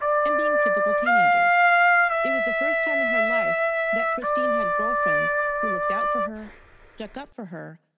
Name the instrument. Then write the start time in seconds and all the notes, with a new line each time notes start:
trumpet
0.00 D5
1.05 F5
2.10 E5
4.22 D5